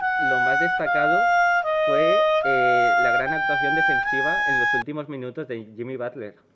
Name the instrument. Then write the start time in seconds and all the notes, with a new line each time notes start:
clarinet
0.00 F#5
0.84 F5
1.63 D#5
2.42 F5
3.24 G5
4.04 G#5